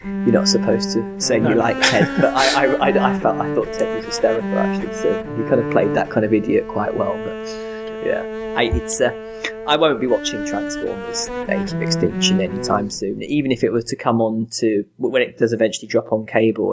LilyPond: \new Staff \with { instrumentName = "cello" } { \time 4/4 \tempo 4 = 149 g2. c4 | c'4 cis'4 d'4 g4 | d4 a4 ais8 a8 g4 | a4 d2 a4~ |
a1~ | a1~ | a4 d'2 ais4 | b8 g8 e4 fis4 b,4 | }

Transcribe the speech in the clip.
You're not supposed to say No. you like Ted, but I, I, I, I felt I thought Ted was hysterical actually. So he kind of played that kind of idiot quite well. But yeah, I, it's. Uh, I won't be watching Transformers: Age of Extinction anytime soon. Even if it was to come on to when it does eventually drop on cable,